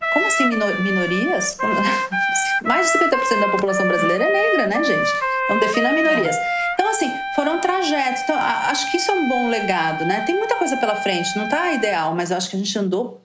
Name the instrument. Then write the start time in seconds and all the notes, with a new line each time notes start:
trumpet
0.01 E5
0.51 D5
1.58 C5
2.11 G5
2.64 E5
3.11 C5
3.67 D5
4.16 D#5
4.73 D5
5.21 C5
5.73 D#5
6.24 F5
6.77 G5